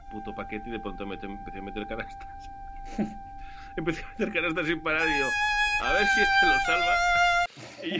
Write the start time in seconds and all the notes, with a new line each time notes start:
0.00 G5
4.98 G#5
5.83 G5
6.64 F5